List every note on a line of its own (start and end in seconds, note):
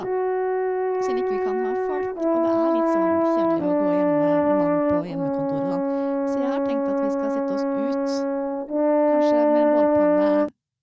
0.01 2.16 F#4
2.16 3.60 E4
3.60 5.04 D4
5.08 8.67 C#4
8.67 10.48 D4